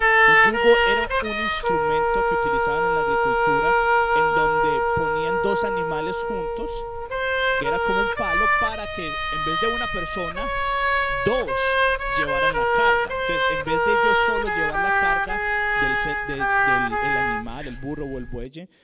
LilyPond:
\new Staff \with { instrumentName = "oboe" } { \time 4/4 \tempo 4 = 110 a'4 ais'4 c''16 dis''8. ais'4~ | ais'1~ | ais'1~ | ais'4 c''4 ais'4 d''4 |
dis''2. cis''4~ | cis''4 c''4 cis''8 c''8 ais'4 | c''4 ais'4. gis'8 g'4 | gis'2 g'4 gis'4 | }